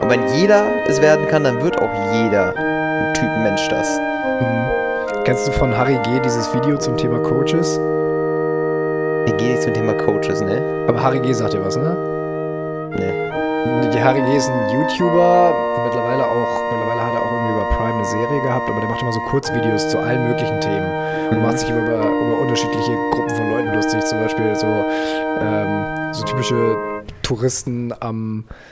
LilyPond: <<
  \new Staff \with { instrumentName = "trumpet" } { \time 4/4 \tempo 4 = 71 dis''2 f''4 g''4~ | g''2 f''4. dis''8~ | dis''1~ | dis''2.~ dis''16 f''8 g''16~ |
g''8. a''4 ais''2~ ais''16~ | ais''2. g''4~ | g''2 ais''4. gis''8 | g''2. c''4 | }
  \new Staff \with { instrumentName = "horn" } { \time 4/4 g'8 gis'8 ais'2.~ | ais'4 c''2 ais'4 | g'1~ | g'2.~ g'16 gis'8 ais'16~ |
ais'8. c''4 d''2~ d''16~ | d''2. ais'4~ | ais'1~ | ais'2. gis'4 | }
  \new Staff \with { instrumentName = "trombone" } { \time 4/4 dis'2 d'4 dis'4~ | dis'2. d'4 | ais1~ | ais2.~ ais8. dis'16~ |
dis'4.~ dis'16 f'2~ f'16~ | f'2. dis'4~ | dis'2 f'2 | dis'1 | }
  \new Staff \with { instrumentName = "tuba" } { \time 4/4 c'4 g4 ais4 dis4 | dis'8 d'8 c'8 ais8 gis4 ais4 | dis1~ | dis2.~ dis8. dis'16~ |
dis'16 d'8 c'4 ais2~ ais16~ | ais2. dis4~ | dis4 dis'4 d'2 | dis'2 dis4 gis4 | }
>>